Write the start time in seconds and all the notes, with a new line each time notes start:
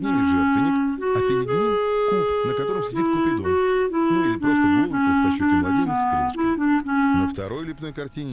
0.00 C#4
0.98 F#4
1.45 G#4
2.92 E4
3.40 F#4
3.89 E4
4.38 D4
4.88 C#4
5.37 D4
5.62 C#4
5.85 B3
6.34 E4
6.56 D4
6.83 C#4